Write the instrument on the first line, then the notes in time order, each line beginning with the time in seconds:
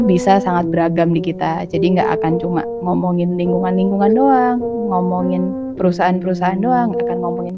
tuba
0.00 B3
0.59 E3
1.14 F#3
1.72 G3
1.99 A3
2.28 A#3
2.86 F3
3.44 A#3
3.99 A3
4.59 A#3
5.17 C4
5.77 F3
6.90 A#3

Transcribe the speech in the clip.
bisa sangat beragam di kita. Jadi nggak akan cuma ngomongin lingkungan-lingkungan doang, ngomongin perusahaan-perusahaan doang, akan ngomongin